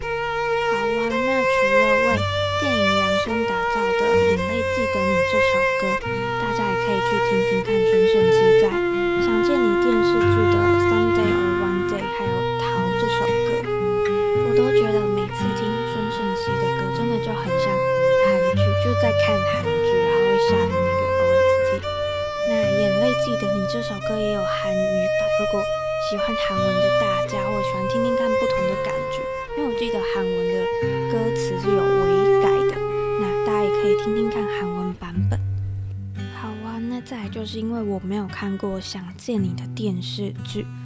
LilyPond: \new Staff \with { instrumentName = "violin" } { \time 4/4 \tempo 4 = 55 ais'4 c''4 d''4 ais'4 | c''4. ais'4. a'4 | f'2. ais'4~ | ais'8 gis'4. ais'2 |
c''4 d''4 ais'4 c''4 | d''2 dis''2 | d''4 c''2 ais'4~ | ais'4 g'4 gis'2 | }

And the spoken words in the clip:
好哇，那除了为电影量身打造的《眼泪记得你》这首歌，大家也可以去听听看孙盛希在《想见你》电视剧的《Someday or One Day》，还有《逃》这首歌，我都觉得每次听孙盛希的歌，真的就很像 韩剧，就在看韩剧，然后会下的那个 OST。那《眼泪记得你》这首歌也有韩语版，如果喜欢韩文的大家，或喜欢听听看不同的感觉。因为我记得韩文的歌词是有微改的，那大家也可以听听看韩文版本。好啊，那再来就是因为我没有看过《想见你》的电视剧，